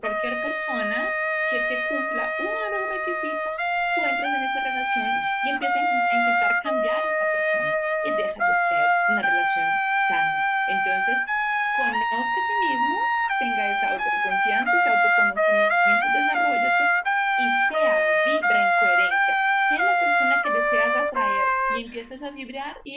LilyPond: \new Staff \with { instrumentName = "trumpet" } { \time 4/4 \tempo 4 = 88 dis''1~ | dis''4~ dis''16 f''4 g''4.~ g''16~ | g''16 f''4. dis''2~ dis''16~ | dis''16 f''4~ f''16 g''2~ g''8~ |
g''8 gis''4 ais''2 g''8~ | g''8 gis''8 g''8 f''4 dis''8 f''8 g''8 | f''4 g''4 dis''4 f''4 | g''4 f''4 d''4 c''4 | }